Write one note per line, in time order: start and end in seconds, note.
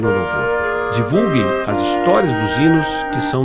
0.00 1.11 A#3
0.00 1.13 F4
0.00 0.58 A#4
0.00 1.11 D5
0.59 1.09 G#4
1.09 1.66 C4
1.09 1.65 G4
1.09 1.67 D#5
1.16 1.68 C5
1.66 2.22 D4
1.66 2.22 F4
1.66 3.34 A#4
1.66 2.24 F5
2.23 3.05 D#4
2.23 3.34 D#4
2.23 3.34 G5
3.05 3.33 D4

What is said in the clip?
no louvor. Divulguem as histórias dos hinos que são